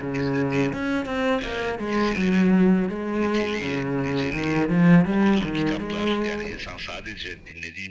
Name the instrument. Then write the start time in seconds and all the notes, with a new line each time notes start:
cello
0.00 C#3
0.73 C#4
1.05 C4
1.42 A#3
1.78 G#3
2.16 F#3
2.88 G#3
3.60 C#3
4.32 D#3
4.69 F3
5.05 G3
5.43 D#3
5.78 G#3